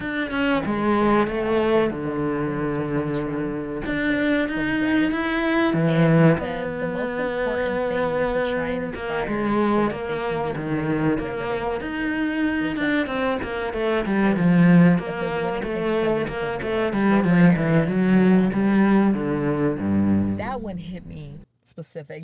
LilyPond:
\new Staff \with { instrumentName = "cello" } { \time 4/4 \tempo 4 = 94 d'8 cis'8 gis4 a4 d4~ | d2 d'4 dis'4 | e'4 e4 b2~ | b2 ais8 gis4 ais8~ |
ais8 dis4 ais4 dis'4. | d'8 c'8 ais8 a8 g8 f4 ais8~ | ais8 a4 ais8 a8 g8 f8 e8 | fis4 g4 d4 g,4 | }